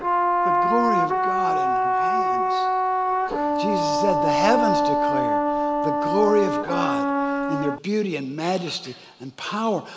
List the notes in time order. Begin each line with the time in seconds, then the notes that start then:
0.00 F4
1.09 F#4
3.32 D4
6.68 C#4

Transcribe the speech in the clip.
the glory of God in her hands. Jesus said, The heavens declare the glory of God in their beauty and majesty and power.